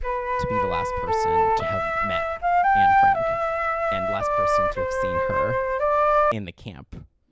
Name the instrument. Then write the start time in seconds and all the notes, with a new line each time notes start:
flute
0.03 B4
1.07 A4
1.59 E5
2.41 F5
2.63 G5
3.14 E5
4.19 D5
4.75 C5
5.79 D5